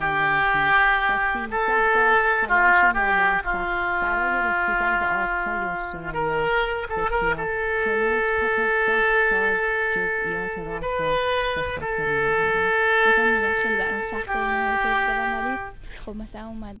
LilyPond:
\new Staff \with { instrumentName = "oboe" } { \time 4/4 \tempo 4 = 122 g'2. a'4~ | a'4 f'4 g'4 f'4~ | f'1~ | f'8 ais'4. a'8 ais'8 a'4~ |
a'1~ | a'2 b'2 | a'1~ | a'4 g'2. | }